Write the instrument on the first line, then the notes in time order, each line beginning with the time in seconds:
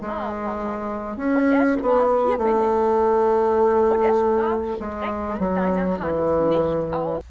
bassoon
0.00 G#3
1.16 C#4
1.82 B3
2.37 A3
4.79 G#3
5.38 F#3
5.99 E3